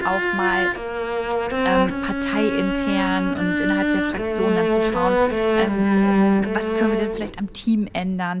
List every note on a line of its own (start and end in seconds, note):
0.00 0.75 F4
0.75 1.50 A#3
1.50 1.88 C4
1.89 3.37 C#4
3.37 4.13 D4
4.17 4.93 A3
4.93 5.30 B3
5.30 5.67 A3
5.67 6.43 G3
6.45 7.20 A3